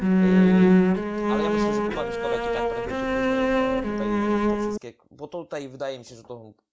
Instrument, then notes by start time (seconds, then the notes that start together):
cello
0.00 F#3
0.95 G#3
1.94 A#3
2.89 C4
3.83 G#3